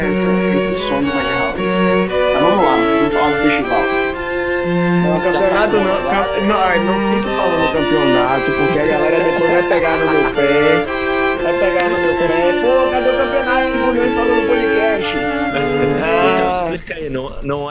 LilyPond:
<<
  \new Staff \with { instrumentName = "violin" } { \time 4/4 \tempo 4 = 116 cis''2 fis''4 cis''4 | d''4 e''4 f''4 g''4 | a''1 | ais''2 a''4 ais''4 |
g''4 a''2 g''4 | f''4 g''4 a''2~ | a''4 g''2 a''4 | g''4 f''2 e''4 | }
  \new Staff \with { instrumentName = "violin" } { \time 4/4 ais'4. b'8 cis''4 ais'4 | b'4 a'2 c''4~ | c''2. d''4~ | d''4 ais'4 dis''4 d''4 |
c''1 | d''4 c''2. | d''2 c''8 ais'8 a'4~ | a'2 gis'4 a'4 | }
  \new Staff \with { instrumentName = "viola" } { \time 4/4 fis'2 cis'4 fis'4~ | fis'4 e'4 d'4 g'4 | f'1 | g'2. f'4 |
g'4 f'2 g'4 | a'4 g'4 f'2~ | f'2 e'2~ | e'4 d'8 cis'8 b4 cis'4 | }
  \new Staff \with { instrumentName = "cello" } { \time 4/4 fis4. gis8 ais4 fis4 | b4 cis'4 d'4 e'4 | f'4 f4 f'8 e'8 d'8 c'8 | ais8 a8 g4 c'4 d'4 |
e'4 f'2 e'4 | d'4 e'4 f'4. e'8 | d'8 c'8 ais4 c'4 cis'4~ | cis'4 d'4 d4 a4 | }
>>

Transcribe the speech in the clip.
essa, esse som do Magic House. Mas vamos lá, vamos falar do festival. Não, campeonato tá não, cam, não. É, não fique falando campeonato, porque a galera depois vai pegar no meu pé. Vai pegar no meu pé. Pô, cadê o campeonato que Bulhões falou no podcast? Ah, então explica aí, não, não